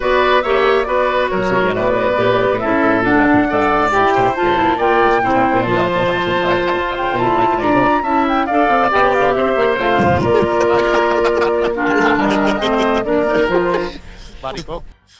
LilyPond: <<
  \new Staff \with { instrumentName = "flute" } { \time 4/4 \tempo 4 = 138 d''4 e''4 d''4 cis''4 | d''2 e''4 fis''4~ | fis''4 g''4 a''4 g''4~ | g''4 a''2. |
g''8 a''4 ais''4 a''8 g''8 f''8~ | f''8 g''8 f''8 e''4 f''4 d''8~ | d''2. ais'4 | dis''2 d''4 c''4 | }
  \new Staff \with { instrumentName = "oboe" } { \time 4/4 b'4 cis''4 b'4 ais'4 | b'2 a'2 | d''4. c''4. d''4 | c''1~ |
c''4. d''4 e''4 d''8~ | d''4. c''2 ais'8~ | ais'2. f'4 | ais'4 c''4 ais'2 | }
  \new Staff \with { instrumentName = "clarinet" } { \time 4/4 fis'4 g'4 fis'2~ | fis'4 g'4 e'4 d'4 | a'4 g'4 f'8 e'8 f'4 | e'4 f'2.~ |
f'2~ f'8 e'4 a'8~ | a'8 g'2 f'4.~ | f'2. d'4~ | d'4 c'4 d'8 dis'8 f'4 | }
  \new Staff \with { instrumentName = "bassoon" } { \time 4/4 b4 ais4 b4 fis4 | b2 cis'4 d'4~ | d'4 e'4 f'4 ais4 | c'4 f2~ f8 f'8~ |
f'8 e'4 d'4 cis'4 d'8 | c'8 b4 c'8 ais8 a8 f8 ais8~ | ais2.~ ais8 a8 | g4 a4 ais4 f4 | }
>>